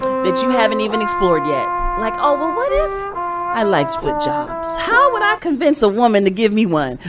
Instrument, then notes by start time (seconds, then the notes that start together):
trombone
0.00 C4
0.91 F4
2.67 G4
3.14 F4
3.58 E4
4.05 D4
4.46 E4
4.93 F4